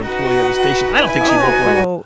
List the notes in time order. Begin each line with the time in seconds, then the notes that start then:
0.00 D#4 F#4 B4 F#5
0.94 E4 G#5
1.38 D#4 F#4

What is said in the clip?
employee of the station. I don't think she'd oh, vote for you. oh,